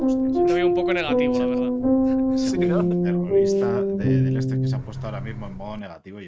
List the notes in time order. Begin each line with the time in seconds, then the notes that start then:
0.00 C4
0.34 F4
1.08 B3
1.83 C4
2.55 F3
3.29 G3
4.03 C3